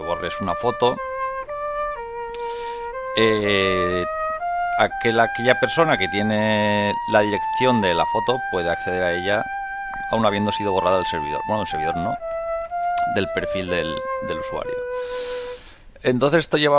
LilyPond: \new Staff \with { instrumentName = "flute" } { \time 4/4 \tempo 4 = 123 d''2 c''4 d''4 | ais'2 c''4 d''4 | dis''4 f''4 g''2~ | g''4 ais''2 a''4 |
ais''4 g''2.~ | g''4 a''2. | g''8 f''8 e''4 f''4 e''8 d''8 | c''2 b'2 | }